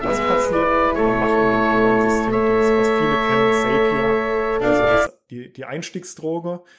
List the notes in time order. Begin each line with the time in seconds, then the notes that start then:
0.00 B3 B4 E5
0.08 G#3
0.51 E4 D5
0.94 A3 A4 C#5
2.31 A4 C#5 E5
4.59 D4 D5 F5
4.87 E4